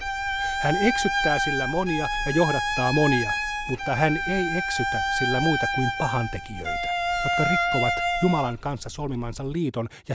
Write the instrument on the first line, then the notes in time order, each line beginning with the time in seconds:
violin
0.00 G5
1.85 G#5
3.78 G5
6.64 F5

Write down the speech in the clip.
Hän eksyttää sillä monia ja johdattaa monia, mutta hän ei eksytä sillä muita kuin pahantekijöitä, jotka rikkovat Jumalan kanssa solmimansa liiton ja